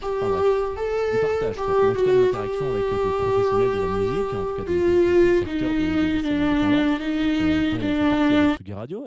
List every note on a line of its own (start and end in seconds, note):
0.02 0.76 G4
0.76 1.54 A4
1.57 1.95 G4
1.95 2.33 F#4
2.33 4.66 G4
4.66 5.44 F4
5.46 6.23 D#4
6.23 7.00 D4
7.00 7.77 D#4
7.81 8.57 D4